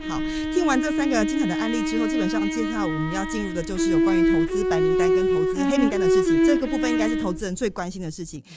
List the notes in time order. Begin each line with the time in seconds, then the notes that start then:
0.00 D#4
3.76 E4
4.48 F#4
5.56 C#4
5.92 F#4
6.25 E4
6.65 D#4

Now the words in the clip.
好，听完这三个精彩的案例之后，基本上接下来我们要进入的就是有关于投资白名单跟投资黑名单的事情。这个部分应该是投资人最关心的事情。